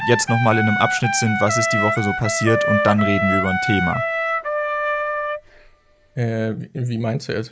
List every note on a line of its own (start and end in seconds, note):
0.00 0.24 A5
0.27 0.50 G5
0.50 0.99 F#5
1.02 1.26 G5
1.26 1.48 F#5
1.48 1.95 E5
1.95 2.20 F#5
2.23 2.45 E5
2.45 2.94 D5
2.97 3.44 E5
3.44 3.92 F#5
3.92 4.41 E5
4.44 5.42 D5